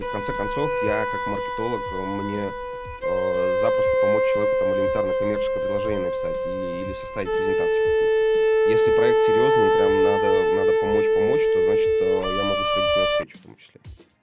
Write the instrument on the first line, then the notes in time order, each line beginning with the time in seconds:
violin
0.01 B4
3.00 C5
7.25 A4
12.22 D5